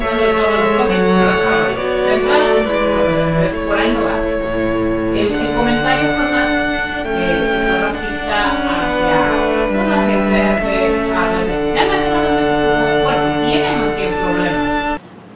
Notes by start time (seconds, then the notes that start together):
0.00 A3 A4 C#5 E5
0.45 G#3
0.88 F#3 F#5
1.34 A3
1.75 B3 F#4 D5
2.20 A3 B4
2.43 A4
2.64 G#3 E4 B4
3.07 E3
3.51 A3 A4 C#5
4.42 A2
5.28 D3 D4 F#5
6.17 D4
7.04 A3 C#4 G5
7.92 D4 F#5
8.40 C#4
8.79 B3 B4
9.27 A3
9.68 G3 E5
10.59 A3 C#4 A4
11.47 D3 D4 F#5
14.11 D4 A5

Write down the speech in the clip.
hablando del tono de los cómics, pues no desarrollas. De entrada, tú no se desarrollas, de- por ahí no va. El, el comentario fue más eh, que fue racista hacia pues, la gente de Harlem, especialmente la gente que tuvo, bueno, que tiene más bien problemas.